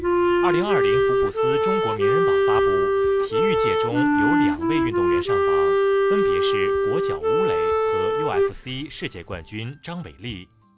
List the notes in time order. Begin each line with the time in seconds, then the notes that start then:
0.00 F4
0.66 G4
1.33 A4
1.98 G4
3.29 A4
3.91 D4
4.57 E4
4.90 F4
5.24 G4
7.20 A4
8.33 G4